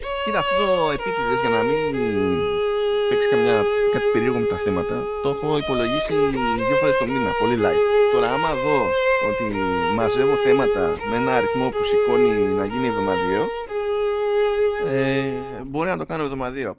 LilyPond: \new Staff \with { instrumentName = "violin" } { \time 4/4 \tempo 4 = 123 cis''2 ais'2 | gis'1~ | gis'2.~ gis'8 dis''8~ | dis''8 gis'8 ais'8 c''4 ais'4 gis'8~ |
gis'4 ais'8 c''2 ais'8~ | ais'8 gis'2 ais'4. | gis'2 ais'2 | gis'1 | }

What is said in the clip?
Κοίτα, αυτό το επίτηδες για να μην παίξει καμιά, κάτι περίεργο με τα θέματα, το έχω υπολογίσει δύο φορές το μήνα, πολύ light. Τώρα, άμα δω ότι μαζεύω θέματα με ένα αριθμό που σηκώνει να γίνει εβδομαδιαίο, ε, μπορεί να το κάνω εβδομαδιαίο.